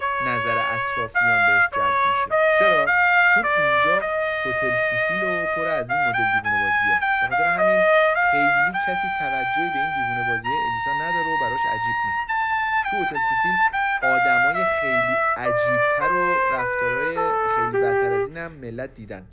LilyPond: \new Staff \with { instrumentName = "trumpet" } { \time 4/4 \tempo 4 = 105 cis''2 f''4 cis''4 | dis''4 f''4 d''4 dis''4~ | dis''2~ dis''16 f''8 g''8 gis''8.~ | gis''16 g''8 f''8 dis''4 f''4 g''8.~ |
g''2~ g''16 ais''4.~ ais''16~ | ais''4. a''4 g''8 a''4 | g''8 f''4 e''4. d''4 | c''4 b'4 a'4 g'4 | }